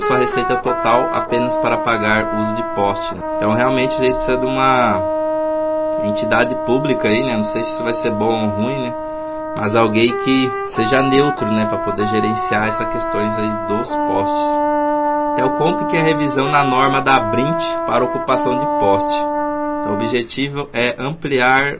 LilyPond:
\new Staff \with { instrumentName = "trombone" } { \time 4/4 \tempo 4 = 95 gis'8 fis'8 e'4 dis'4 e'4~ | e'4 dis'2.~ | dis'1~ | dis'1 |
g'4 fis'4 e'4 fis'4 | e'2 d'2~ | d'2 fis'4 e'4~ | e'4 d'2. | }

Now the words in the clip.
sua receita total apenas para pagar uso de poste. Né? Então realmente eles precisam de uma entidade pública aí, né? Não sei se isso vai ser bom ou ruim, né? Mas alguém que seja neutro, né? Para poder gerenciar essas questões aí dos postes. Telcomp que é revisão na norma da Brint para ocupação de poste. Então, o objetivo é ampliar